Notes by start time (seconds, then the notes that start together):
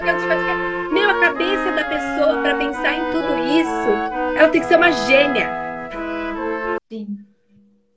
0.00 F3 F4 A4 C5
0.89 A#3 A#4 C#5
1.34 C4 D#4 G#4 D#5
1.80 C#4 F5
2.26 A#3 F#4 F#5
2.72 B3 D#4 B4
3.17 E3 E4 G#5
3.62 A3 C#5 F#5
4.10 B3 D#4 B4
4.35 E5
4.53 E3 B3 G#4
5.90 G#3 E4 B4
6.34 A3 A4 C5
6.62 F4